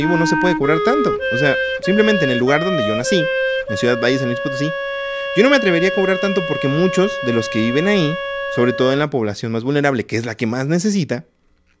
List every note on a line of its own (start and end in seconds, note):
0.00 0.60 D#4
0.60 1.18 G#4
1.18 1.79 C5
1.82 2.43 C#5
2.45 3.03 D#5
3.03 3.64 C5
3.66 9.02 C#5